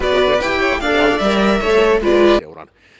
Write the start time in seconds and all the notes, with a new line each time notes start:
0.00 B3 F#4 B4 D5
0.41 E4 G4 G5
0.59 C#5
0.80 D4 A4 D5 F5
1.18 G3 A#4 E5
1.60 A3 A4 C#5
2.00 G#3 F4 B4 D5